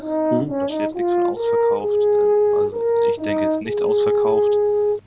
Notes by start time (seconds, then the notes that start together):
0.00 D#4
0.48 C#4
0.68 D#4
0.94 F4
1.36 A#4
1.79 G#4
2.72 A#4
3.17 D#4
3.65 G#4